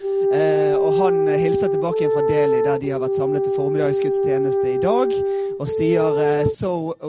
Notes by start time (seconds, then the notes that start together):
0.00 G4
1.87 A4
2.82 G4
5.64 A4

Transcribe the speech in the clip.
Eh, og han hilser tilbake igjen fra Delhi, der de har vært samlet til formiddagsgudstjeneste i dag, og sier so,